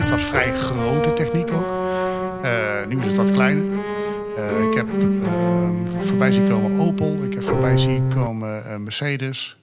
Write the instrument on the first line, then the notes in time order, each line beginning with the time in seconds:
double bass
0.00 D4
0.38 C4
0.75 A#3
1.50 F#3
3.01 G3
3.75 G#3
4.51 A3
4.89 G3
5.25 F3
5.98 G3
7.51 C3